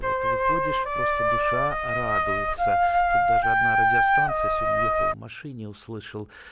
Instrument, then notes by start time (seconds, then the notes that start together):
flute
0.02 C5
0.85 D5
1.69 D#5
2.57 F5
3.42 G5
4.27 D#5